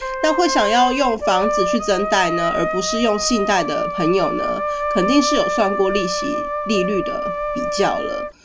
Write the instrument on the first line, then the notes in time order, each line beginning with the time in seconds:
flute
0.00 C5
1.20 D5
1.78 D#5
3.55 D5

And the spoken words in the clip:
那会想要用房子去增贷呢，而不是用信贷的朋友呢，肯定是有算过利息利率的比较了。